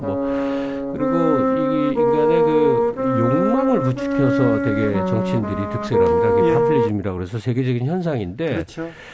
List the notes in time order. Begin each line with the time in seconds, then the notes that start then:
0.00 C#3
0.97 C4
1.94 A#3
2.95 C4
3.95 C#4
4.92 F#3
5.41 G#3
5.91 A#3